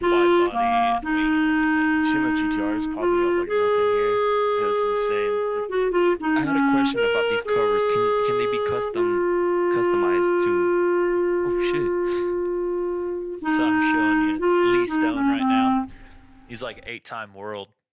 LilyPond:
\new Staff \with { instrumentName = "clarinet" } { \time 4/4 \tempo 4 = 121 f'4 ais4 dis'2~ | dis'2 f'4 gis'4~ | gis'2.~ gis'8 fis'8 | f'8 dis'8 cis'4 ais'4 gis'4~ |
gis'2 f'2~ | f'1~ | f'2. dis'4~ | dis'4 f'4 dis'8 cis'8 c'4 | }